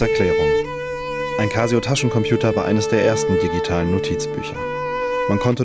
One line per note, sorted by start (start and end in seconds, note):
0.01 0.64 A4
0.64 1.94 B4
1.97 4.54 A4
4.54 5.52 B4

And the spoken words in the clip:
Erklärung. Ein Casio-Taschencomputer war eines der ersten digitalen Notizbücher. Man konnte